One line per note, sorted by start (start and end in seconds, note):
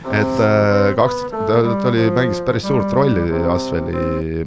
0.03 0.68 C3
0.68 0.96 C4
0.96 1.29 B3
1.31 1.62 A3
1.62 1.95 G3
1.95 2.60 F3
2.62 3.27 G3
3.28 3.91 C3
3.91 4.22 C4